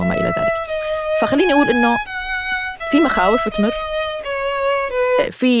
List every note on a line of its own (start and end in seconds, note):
0.00 0.67 E5
0.67 1.37 D#5
1.37 2.05 G#5
2.05 2.76 F#5
2.79 3.50 E5
3.51 4.22 D#5
4.24 4.90 C#5
4.90 5.25 B4